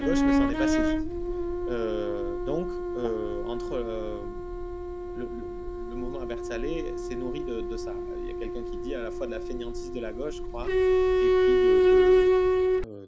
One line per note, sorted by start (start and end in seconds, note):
0.00 0.52 C#4
0.52 1.05 D#4
1.05 10.67 F4
10.67 12.81 F#4